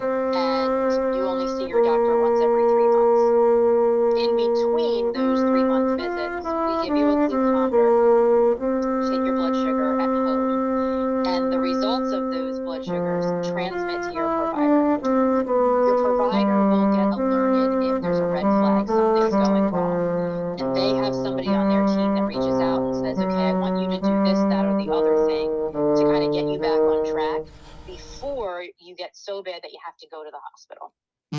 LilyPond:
\new Staff \with { instrumentName = "bassoon" } { \time 4/4 \tempo 4 = 70 c'2 ais2~ | ais2 c'4 f'8 e'8 | d'8 c'8 ais4 c'2~ | c'2. f4 |
f'8 e'8 d'8 c'8 b4 g4 | c'4 f8 g8 a8 g8 f4 | c4 g4 c4 fis4 | g4 dis4 d4 dis4 | }